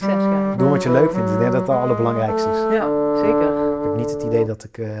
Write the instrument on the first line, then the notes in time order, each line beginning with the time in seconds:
bassoon
0.01 G3
0.57 F#3
0.85 E3
1.12 F#3
1.68 G#3
2.26 A3
2.79 D3